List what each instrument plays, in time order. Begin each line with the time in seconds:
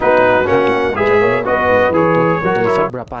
0.00 tuba B3, trombone D#4, horn F#4, trumpet B4
0.45 tuba A#3, trombone C#4, trumpet F#5
0.95 tuba G#3, trombone G#4, horn B4, trumpet E5
1.20 tuba A#3, horn C#5
1.44 tuba B3, trombone F#4, horn B4, trumpet D#5
1.89 tuba E3, trombone G#4, trumpet C#5
2.41 tuba F#3, trombone F#4, horn A#4
2.66 trombone E4